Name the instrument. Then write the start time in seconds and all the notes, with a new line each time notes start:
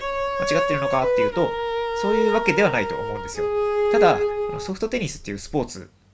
violin
0.00 C#5
1.01 B4
1.31 A#4
3.34 G#4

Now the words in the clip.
間違ってるのかっていうとそういうわけではないと思うんですよ。ただソフトテニスっていうスポーツ